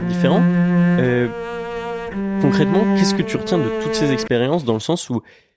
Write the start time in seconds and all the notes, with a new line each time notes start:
0.00 F3
1.04 A#3
2.12 G3
3.19 A3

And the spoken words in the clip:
différents. Euh, concrètement, qu'est-ce que tu retiens de toutes ces expériences dans le sens où